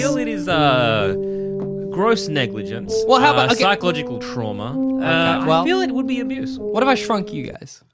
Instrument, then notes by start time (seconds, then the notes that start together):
tuba
0.00 D4
0.49 D3
0.98 G3
2.87 A3
3.80 B3
4.72 C4
6.57 G#3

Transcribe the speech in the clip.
I feel it is uh, gross negligence. Well, how about- uh, okay. psychological trauma? Uh, well- I feel it would be abuse. What if I shrunk you guys?